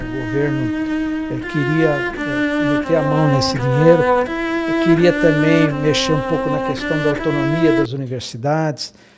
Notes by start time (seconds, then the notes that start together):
0.00 D#4
1.42 F4
2.17 D4
2.83 C4
3.58 B3
4.26 E4
4.99 D4
5.70 C4
6.79 D4
7.18 E4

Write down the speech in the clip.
O governo eh, queria eh, meter a mão nesse dinheiro Eu queria também mexer um pouco na questão da autonomia das universidades.